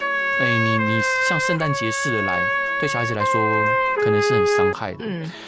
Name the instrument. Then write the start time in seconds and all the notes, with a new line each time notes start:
trumpet
0.00 C#5
0.78 C5
1.59 C#5
3.19 C5
3.97 G#4